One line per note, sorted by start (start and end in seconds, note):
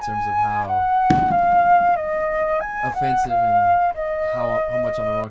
0.00 0.65 G#5
0.66 1.31 F#5
1.31 1.96 F5
1.96 2.60 D#5
2.60 2.93 G#5
2.94 3.26 F#5
3.28 3.93 F5
3.94 5.24 D#5